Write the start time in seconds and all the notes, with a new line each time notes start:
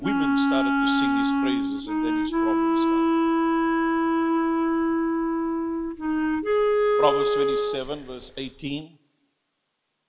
0.00 C#4
1.83 D#4
2.29 E4
5.96 D#4
6.42 G#4